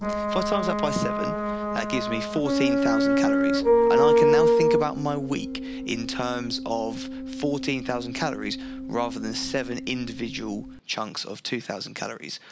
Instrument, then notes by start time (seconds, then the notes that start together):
bassoon
0.00 G#3
2.42 C#4
3.63 A#3
4.82 C4